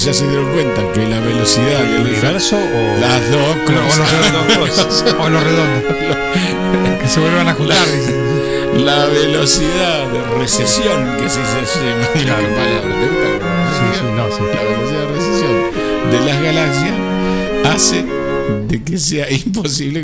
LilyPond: <<
  \new Staff \with { instrumentName = "violin" } { \time 4/4 \tempo 4 = 103 cis''2 dis''4 f''8 fis''8 | gis''2 fis''4 f''4 | dis''4 fis''4 f''4 dis''4~ | dis''4 cis''2.~ |
cis''2 dis''4 f''4 | fis''4 gis''4 fis''4 f''4 | dis''2 cis''4 dis''4 | f''4 dis''2 cis''4 | }
  \new Staff \with { instrumentName = "violin" } { \time 4/4 ais'2 gis'2 | ais'2.~ ais'8 gis'8 | fis'4 gis'2 ais'4 | gis'1~ |
gis'4 ais'4 c''4 cis''4~ | cis''4 c''4 ais'8 c''8 cis''4 | c''2 ais'4 gis'8 fis'8 | f'4 ais'4 gis'8 fis'8 f'4 | }
  \new Staff \with { instrumentName = "viola" } { \time 4/4 fis'2 dis'4 cis'8 dis'8 | f'2 dis'4 d'4 | ais4 dis'4 cis'2 | c'4 f'2.~ |
f'4. g'8 gis'2 | ais'4 dis'8 f'8 fis'4 gis'4~ | gis'2 f'4 dis'4 | cis'2 c'4 gis4 | }
  \new Staff \with { instrumentName = "cello" } { \time 4/4 fis8 gis8 ais4 c'4 cis'4 | d'2 dis'4 ais4 | dis4 c'4 cis'4 fis4 | gis4 cis2. |
cis'8 c'8 ais4 gis4 cis'8 c'8 | ais4 gis4 dis4 f8 fis8 | gis2 ais4 c'4 | cis'4 fis4 gis4 cis4 | }
>>